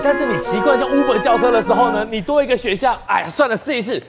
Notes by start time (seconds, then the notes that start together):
0.00 C#4 F4 G#4 C#5
0.24 B3
0.43 A#3 F#4 A#4 F#5
0.83 B3 D#5 G#5
1.24 C#4 F4 C#5
1.45 B4
1.64 F#3 C#4 A#4 F#5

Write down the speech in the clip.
但是你习惯叫 Uber 叫车的时候呢，你多一个选项，哎呀，算了，试一试。